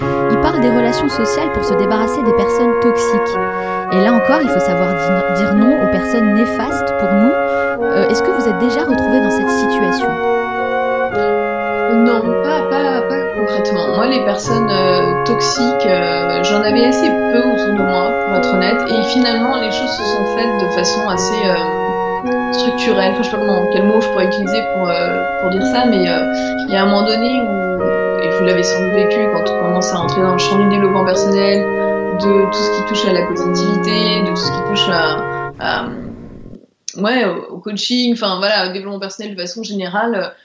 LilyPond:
<<
  \new Staff \with { instrumentName = "trumpet" } { \time 4/4 \tempo 4 = 54 gis'2 cis''4. dis''8 | f''4 dis''4 f''4 fis''4 | gis''4 fis''4 f''4 dis''4~ | dis''4 cis''4 f''4 gis''4 |
f''4 fis''4 gis''4 ais''4 | gis''2 f''4 fis''4 | f''4 dis''2 cis''4 | dis''4 c''4 cis''4 ais'4 | }
  \new Staff \with { instrumentName = "horn" } { \time 4/4 f'8 fis'8 gis'4 ais'4. c''8 | cis''4 dis''4 cis''4 ais'4 | gis'4 ais'8 c''8 cis''2 | c''4 gis'4 cis''4 dis''4 |
cis''2 b'4 ais'4 | b'4 c''4 cis''4 dis''4 | cis''2 c''4 gis'4 | ais'4 gis'2. | }
  \new Staff \with { instrumentName = "trombone" } { \time 4/4 cis'8 dis'8 f'2 fis'4 | gis'2. cis'4 | dis'8 f'8 fis'4 gis'4 ais'4 | gis'8 fis'8 f'4 gis'2~ |
gis'4 cis'8 dis'8 f'4 fis'4~ | fis'4 gis'2.~ | gis'4 ais'4 gis'8 fis'8 f'4 | dis'2 cis'8 dis'8 f'4 | }
  \new Staff \with { instrumentName = "tuba" } { \time 4/4 cis4 cis'8 b8 ais4 fis4 | cis'4 c'4 cis'4 ais4 | c'4 ais4 gis4 fis4 | gis4 cis4 cis'4 c'4 |
cis'8 b8 ais4 gis4 fis4 | b4 gis4 cis'4 c'4 | cis'4 fis4 gis4 cis4 | g4 gis4 f4 cis4 | }
>>